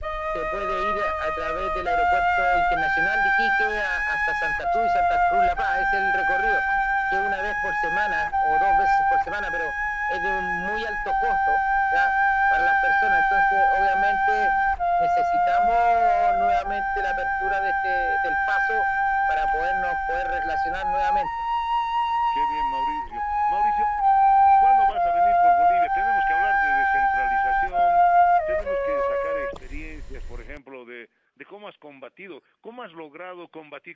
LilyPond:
\new Staff \with { instrumentName = "flute" } { \time 4/4 \tempo 4 = 65 dis''2 f''4 g''4 | gis''4 f''4 g''2 | gis''4 g''4 gis''2 | g''1 |
f''2 g''2~ | g''2~ g''8 gis''8 ais''4~ | ais''4 gis''4 g''4 f''4 | g''2 f''8. dis''16 cis''4 | }